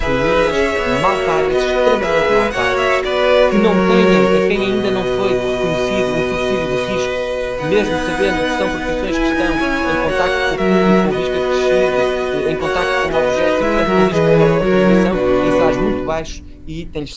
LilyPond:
<<
  \new Staff \with { instrumentName = "violin" } { \time 4/4 \tempo 4 = 119 e''2. dis''4 | e''4 fis''8 e''8 d''4 cis''4~ | cis''4 dis''2.~ | dis''2. fis''4~ |
fis''2 gis''2 | fis''4 e''4 dis''2~ | dis''4 fis''4 dis''4 e''4 | dis''8 cis''4. b'2 | }
  \new Staff \with { instrumentName = "violin" } { \time 4/4 b'4 cis''2 b'4~ | b'4 cis''4 b'4 ais'4~ | ais'4 b'2.~ | b'1~ |
b'2. cis''4~ | cis''4 ais'4 b'2~ | b'4 cis''4 b'4. ais'8 | b'4 ais'4 fis'2 | }
  \new Staff \with { instrumentName = "viola" } { \time 4/4 gis'2 fis'2 | gis'4 fis'2.~ | fis'1~ | fis'2. dis'4~ |
dis'2 e'2 | fis'1~ | fis'2. e'8 fis'8 | gis'4 fis'8 e'8 d'2 | }
  \new Staff \with { instrumentName = "cello" } { \time 4/4 e'8 dis'8 cis'8 b8 ais4 b4 | ais8 gis8 ais4 b4 fis4~ | fis4 b,2.~ | b,2. b4~ |
b2 e'8 dis'8 cis'8 b8 | ais4 fis4 b2~ | b4 ais4 b8 dis'8 gis8 fis8 | e4 fis4 b,2 | }
>>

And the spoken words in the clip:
femininas, mal pagas, extremamente mal pagas, que não tenham, a quem ainda não foi reconhecido um subsídio de risco, mesmo sabendo que são profissões que estão em contacto com o público, com risco acrescido, eh, em contacto com objetos e, portanto, com risco maior de contaminação, têm salários muito baixos e têm-lhes